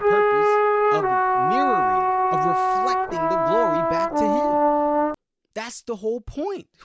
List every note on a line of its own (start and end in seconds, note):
0.00 1.02 G#4
1.02 3.09 F#4
3.10 4.11 E4
4.11 5.14 D4